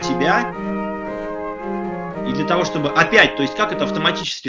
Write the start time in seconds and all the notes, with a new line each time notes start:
0.00 F3 F4 G#4 C5
0.50 G3 D#4 A#4 D#5
1.06 G#3 C5
1.33 G#4
1.58 G3 F4
1.86 F3 C#5
2.11 G3 D#4 A#4 D#5
2.63 G#3 G#4 C5
3.70 G3 A#4 D#5